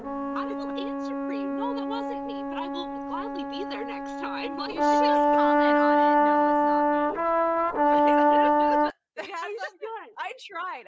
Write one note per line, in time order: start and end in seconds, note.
0.00 4.75 C#4
4.76 7.14 D4
7.14 7.74 E4
7.74 8.90 D4